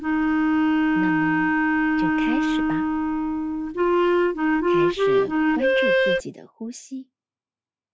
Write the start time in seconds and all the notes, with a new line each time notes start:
0.00 D#4
3.74 F4
4.34 D#4
4.61 F4
4.96 G4
5.27 D#4
5.59 C5